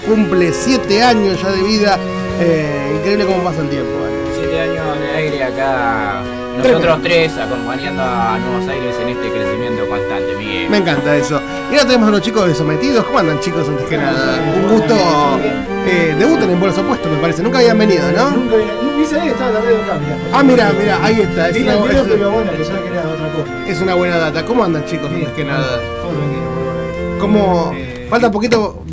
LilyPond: <<
  \new Staff \with { instrumentName = "violin" } { \time 4/4 \tempo 4 = 69 cis''2 dis''2 | cis''2. dis''4 | fis''2 d''8 cis''8 b'4 | fis''2 d''2 |
e''4 f''4 g''4 d''4 | c''4 d''4 e''4 f''4~ | f''4 d''4. dis''8 f''4 | dis''4 d''4 c''2 | }
  \new Staff \with { instrumentName = "violin" } { \time 4/4 gis'4 ais'8 cis''4. c''4 | gis'2 fis'2~ | fis'4 ais'4 b'2 | ais'8 b'8 cis''4 b'2 |
a'2 g'4 f'8 g'8 | a'4 ais'2 a'4~ | a'4 f'2.~ | f'2 g'4 f'4 | }
  \new Staff \with { instrumentName = "viola" } { \time 4/4 f'2 ais'4 gis'8 fis'8 | e'4. dis'8 cis'4 b4 | cis'4 fis'2. | e'8 d'8 cis'4 fis'4 g'4 |
e'4 d'8 c'8 ais8 c'8 d'8 dis'8 | f'2 g'4 c'4~ | c'4 ais2 c'4~ | c'4 ais2 a4 | }
  \new Staff \with { instrumentName = "cello" } { \time 4/4 cis'8 c'8 ais8 gis8 fis4 gis4 | cis4 cis'8 b8 ais4 b4 | ais4 fis4 b8 cis'8 d'4 | cis'8 b8 ais4 b2 |
cis'4 d'4 g8 a8 ais4 | f4 ais4 g4 f4~ | f4 ais,4 ais4 a4~ | a4 ais4 e4 f4 | }
>>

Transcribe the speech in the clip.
cumple 7 años ya de vida. Eh, increíble cómo pasa el tiempo, ¿vale? Siete años de aire acá, nosotros Tremendo. tres acompañando a Nuevos Aires en este crecimiento constante, Miguel. Me encanta eso. Y ahora tenemos a los chicos de Sometidos. ¿Cómo andan, chicos? Antes que nada, un gusto. Eh, debutan en Polos Opuestos, me parece. Nunca habían venido, ¿no? Nunca vine- ni sabía que estaba la radio acá, mirá. Ah, mira, mira, ahí está. Es Vi la una, es- pero bueno, pensaba que era otra cosa. es una buena data. ¿Cómo andan, chicos? Bien, antes que nada. Todo tranquilo por ahora. ¿Cómo? Eh, falta poquito,